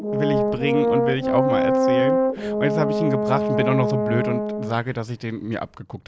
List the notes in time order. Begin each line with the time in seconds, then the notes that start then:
0.00 G#3
0.57 A#3
1.15 C4
2.36 G#3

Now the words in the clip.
will ich bringen und will ich auch mal erzählen. Und jetzt habe ich ihn gebracht und bin auch noch so blöd und sage, dass ich den mir abgeguckt